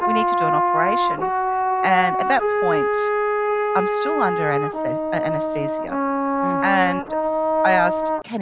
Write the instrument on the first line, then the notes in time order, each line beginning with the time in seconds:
trombone
0.00 F4
1.20 F#4
2.39 G#4
4.73 D#4
5.88 C#4
7.06 D#4